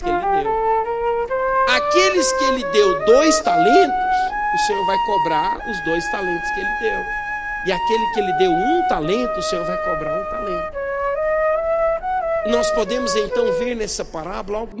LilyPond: \new Staff \with { instrumentName = "flute" } { \time 4/4 \tempo 4 = 140 f'8 g'8 a'4 ais'4 c''4 | d''4 c''4 cis''4 dis''4 | f''4 fis''4 gis''4 ais''4~ | ais''4 gis''2.~ |
gis''2 ais''4 fis''4~ | fis''4 dis''2.~ | dis''4 cis''4 dis''4 e''4 | fis''8 e''8 dis''4 cis''4 b'4 | }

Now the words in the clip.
que ele deu. Aqueles que ele deu dois talentos, o Senhor vai cobrar os dois talentos que ele deu. E aquele que ele deu um talento, o Senhor vai cobrar um talento. Nós podemos então ver nessa parábola algo